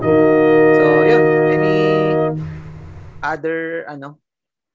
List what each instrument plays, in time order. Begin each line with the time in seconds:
0.00 tuba D#3, trombone A#3, horn F#4, trumpet D#5